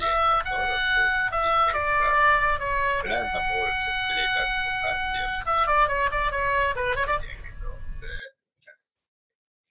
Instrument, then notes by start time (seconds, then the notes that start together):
oboe
0.00 E5
0.44 F#5
1.31 E5
1.73 D5
2.59 C#5
3.05 F#5
5.45 E5
5.66 D5
5.88 C#5
6.11 D5
6.31 C#5
6.75 B4
6.95 C#5
7.07 D5